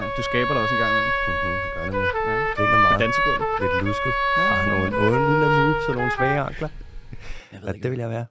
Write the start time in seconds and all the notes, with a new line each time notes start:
0.00 C#5
1.92 B4
2.13 A4
2.56 D5
2.98 C#5
3.39 A4
3.60 B4
3.85 C#5
4.91 B4
5.11 A#4
5.97 G#4
6.17 G4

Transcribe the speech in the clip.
ja. Du skaber dig også en gang imellem. Mm-hmm, det gør jeg med. Ja. Griner meget. På dansegulvet. Lidt lusket. Nå, Har nå, nogle onde moves og nogle svage ankler. Jeg ved ja, ikke, det vil jeg være.